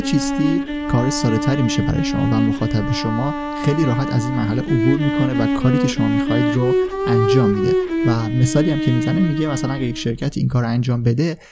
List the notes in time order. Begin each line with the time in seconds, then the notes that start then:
0.00 C#4
0.67 D4
1.94 C#4
2.60 D4
4.68 E4
4.98 D4
5.31 C#4
5.60 B3
5.96 C#4
6.26 D4
6.56 F#4
6.90 G4
7.53 F#4
7.88 E4
8.18 D#4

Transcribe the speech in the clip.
چیستی کار ساده میشه برای شما و مخاطب شما خیلی راحت از این مرحله عبور می‌کنه و کاری که شما می‌خواهید رو انجام میده. و مثالی هم که می‌زنه میگه مثلا اگه یک شرکت این کار انجام بده